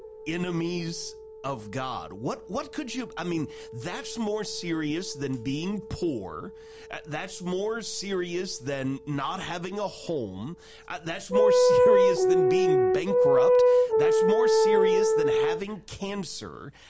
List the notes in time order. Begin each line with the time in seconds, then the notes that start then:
0.00 A4
11.31 B4
12.16 F#4
13.07 B4
13.90 A4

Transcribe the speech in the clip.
enemies of God. What, what could you, I mean, that's more serious than being poor. Uh, that's more serious than not having a home. Uh, that's more serious than being bankrupt. That's more serious than having cancer.